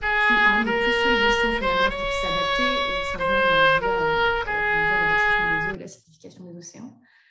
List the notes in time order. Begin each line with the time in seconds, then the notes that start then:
0.01 G#4
0.65 A#4
1.61 C5
1.90 C#5
3.18 C5
3.81 A#4
4.46 G#4